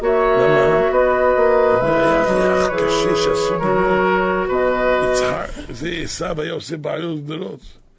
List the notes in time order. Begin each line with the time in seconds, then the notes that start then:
0.00 A#3 F#4 C#5 E5
0.90 B3 B4 D#5
1.36 A#3
1.80 G#3 E4 E5
2.24 F#3 F#4 D#5
2.69 E3 G#4 C#5
3.59 F#3 F#4 A#4
4.48 B2 B4 D#5